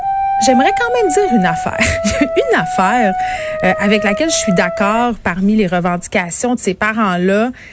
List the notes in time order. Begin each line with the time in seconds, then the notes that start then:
0.00 G5
0.82 F#5
1.68 E5
2.52 F#5
3.36 D#5
4.22 E5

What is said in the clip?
J'aimerais quand même dire une affaire. une affaire euh, avec laquelle je suis d'accord parmi les revendications de ces parents-là,